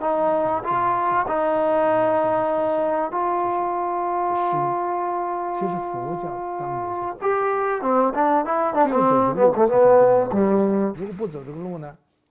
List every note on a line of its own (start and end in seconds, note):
0.00 0.62 D#4
0.63 1.26 F4
1.27 3.11 D#4
3.11 7.17 F4
7.21 7.82 G4
7.82 8.13 C4
8.14 8.45 D4
8.45 8.74 E4
8.74 8.89 D4
8.91 9.35 C4
9.35 9.51 B3
9.56 9.67 A3
9.67 10.30 B3
10.32 10.94 G3